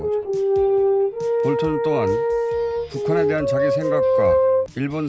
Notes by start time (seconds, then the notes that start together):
0.00 G#4
0.25 G4
1.12 A#4
2.91 G#4
3.36 C#5
3.81 C5